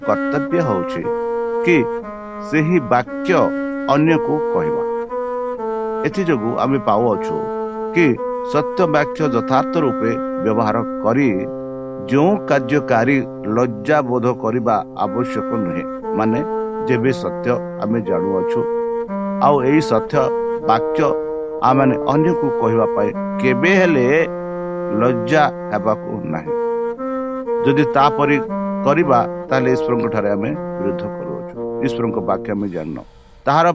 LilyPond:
\new Staff \with { instrumentName = "bassoon" } { \time 4/4 \tempo 4 = 59 cis'8 c'8 ais4 gis4 cis'4 | ais4 b8 a8 gis4 a4 | b4 c'2 c4~ | c2~ c8. c'4 a16~ |
a8. f4 ais4 g8 a8 ais16~ | ais16 dis4 d8 ais4 g4 f16~ | f2 ais8 c'8 ais8 a8 | g8 f8 dis4 f4 ais,4 | }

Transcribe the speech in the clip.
କର୍ତ୍ତବ୍ୟ ହେଉଛି କି ସେହି ବାକ୍ୟ ଅନ୍ୟକୁ କହିବା। ଏଥିଯୋଗୁଁ ଆମେ ପାଉଅଛୁ କି ସତ୍ୟ ବାକ୍ୟ ଯଥାର୍ଥ ରୂପେ ବ୍ୟବହାର କରି ଯେଉଁ କାର୍ଯ୍ୟକାରୀ ଲଜ୍ଜାବୋଧ କରିବା ଆବଶ୍ୟକ ନୁହେଁ। ମାନେ ଯେବେ ସତ୍ୟ ଆମେ ଜାଣୁଅଛୁ ଆଉ ଏହି ସତ୍ୟ ବାକ୍ୟ ଆମେ ଅନ୍ୟକୁ କହିବା ପାଇଁ କେବେ ହେଲେ ଲଜ୍ଜା ହେବାକୁ ନାହିଁ। ଯଦି ତାପରି କରିବା ତାହେଲେ ଈଶ୍ୱରଙ୍କ ଠାରେ ଆମେ ବିରୁଦ୍ଧ କରୁଅଛୁ। ଈଶ୍ୱରଙ୍କ ବାକ୍ୟ ଆମେ ଜାଣିନୁ। ତାହାର